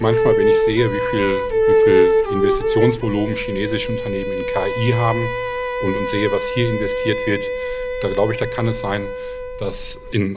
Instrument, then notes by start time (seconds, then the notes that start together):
viola
0.00 A4
0.75 B4
1.50 A4
2.24 G4
2.60 A4
3.00 B4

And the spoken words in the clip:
manchmal, wenn ich sehe, wie viel, wie viel Investitionsvolumen chinesische Unternehmen in KI haben und, und sehe, was hier investiert wird, da glaube ich, da kann es sein, dass in